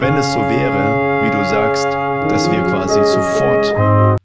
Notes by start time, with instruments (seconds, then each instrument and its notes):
0.00 tuba C#3, trombone C#4, horn G#4, trumpet F5
2.21 tuba D#3
2.42 tuba F3
2.64 tuba F#3
2.88 tuba G#3, trumpet D#5
3.09 tuba F#3
3.33 tuba G#3
3.76 tuba G#2, trombone C4
3.99 horn F#4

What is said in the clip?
wenn es so wäre, wie du sagst, dass wir quasi sofort